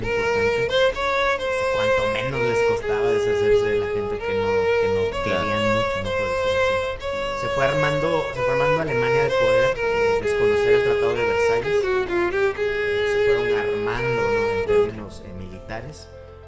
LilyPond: \new Staff \with { instrumentName = "violin" } { \time 4/4 \tempo 4 = 129 ais'4. c''8 cis''4 c''4~ | c''4 ais'4 gis'2~ | gis'4 ais'2 cis''4~ | cis''4 c''2 cis''4~ |
cis''2 b'4 ais'4 | c''4 ais'4 gis'2 | ais'4 gis'8 fis'8 f'8 g'8 gis'4~ | gis'2 ais'4. gis'8 | }